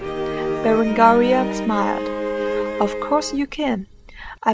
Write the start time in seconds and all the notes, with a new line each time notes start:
0.00 D#3 A#3 G4 D#5
0.85 G3 D#4 A#4
1.68 G#3 G#4 C5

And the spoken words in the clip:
Berengaria smiled. Of course you can. I